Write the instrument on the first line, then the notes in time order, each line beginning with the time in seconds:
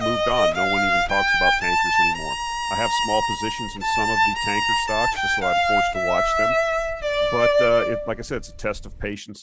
violin
0.00 D#5
0.54 F5
1.09 G5
1.60 A5
2.14 A#5
3.81 A5
4.35 A#5
4.87 A5
5.15 G5
5.41 F5
5.94 E5
7.01 D5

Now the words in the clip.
moved on. No one even talks about tankers anymore. I have small positions in some of the tanker stocks just so I'm forced to watch them. But uh, it, like I said, it's a test of patience